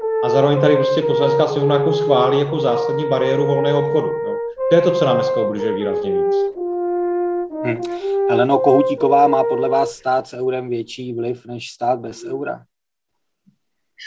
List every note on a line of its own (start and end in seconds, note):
0.00 0.49 A4
0.53 1.01 C5
1.01 1.46 A#4
1.46 2.45 G#4
2.48 4.56 A#4
4.56 5.55 C5
5.57 5.80 A#4
5.80 6.02 G#4
6.02 6.51 G4
6.55 7.50 F4
7.50 7.74 D#4
7.77 8.00 F4
8.00 8.49 G4
8.49 8.97 C5
8.97 9.95 A#4